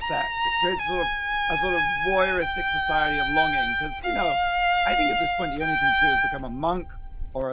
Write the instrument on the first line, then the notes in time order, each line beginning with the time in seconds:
violin
0.00 A#5
0.79 G#5
2.40 G5
4.03 F5
5.59 G5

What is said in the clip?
sex. It creates sort of a sort of voyeuristic society of longing because, you know, I think at this point the only thing to do is become a monk or